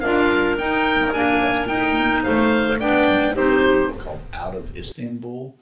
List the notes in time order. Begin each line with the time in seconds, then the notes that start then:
0.00 D4 F4 A#4 F5
0.58 D#4 G5
1.12 A#3 D4 G#5
1.66 D#4 G5
2.23 A3 C5 F5
2.79 B3 D4 D5 G5
3.34 C4 D#4 G4 C5